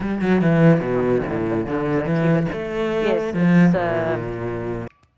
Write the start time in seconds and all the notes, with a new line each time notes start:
0.00 G3
0.21 F#3
0.41 E3
0.80 B2
1.27 A2
1.66 D3
2.05 E3
2.52 A3
3.33 F3
3.75 A#2